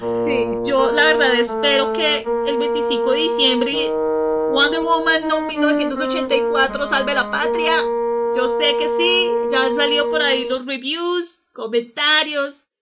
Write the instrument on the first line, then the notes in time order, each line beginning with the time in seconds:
bassoon
0.00 A#2
0.76 A#3
1.46 A3
2.24 A#3
3.70 D#3
5.20 D#4
5.54 D4
5.95 C4
6.28 A#3
6.67 G#3
7.40 A#3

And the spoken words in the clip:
sí. yo la verdad espero que el 25 de diciembre Wonder Woman no, 1984 salve la patria. Yo sé que sí, ya han salido por ahí los reviews, comentarios.